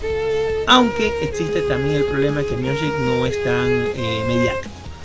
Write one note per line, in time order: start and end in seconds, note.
0.01 0.67 A4
0.67 1.31 A#4
1.31 2.62 G#4
2.62 3.28 A#4
3.28 3.94 G#4
3.97 4.62 C5